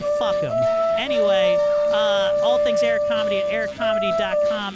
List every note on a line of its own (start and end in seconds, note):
0.00 0.49 D5
0.49 1.04 E5
1.06 3.78 D5
3.78 4.30 E5
4.30 4.57 D5